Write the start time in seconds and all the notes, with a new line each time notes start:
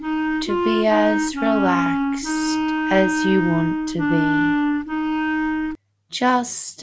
0.00 D#4
0.45 F4
0.85 D#4
1.33 C#4
2.21 D#4
3.96 D4
4.84 D#4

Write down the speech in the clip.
to be as relaxed as you want to be. Just